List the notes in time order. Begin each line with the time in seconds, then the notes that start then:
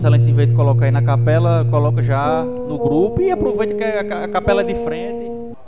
0.00 A#2
2.23 B3
2.77 A#3
3.33 G#3
4.43 A#3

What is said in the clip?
Excelência, em vez de colocar aí na capela, coloca já no grupo e aproveita que a, ca- a capela é de frente.